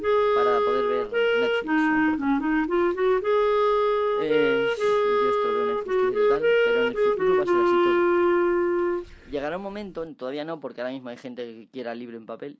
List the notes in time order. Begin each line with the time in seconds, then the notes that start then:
0.00 G#4
1.11 A#4
1.64 D#4
2.17 C#4
2.39 D#4
2.67 F4
2.94 F#4
3.21 G#4
4.26 A#4
4.77 G#4
5.85 F#4
6.12 G#4
6.39 A#4
6.93 G#4
7.16 F#4
7.44 F4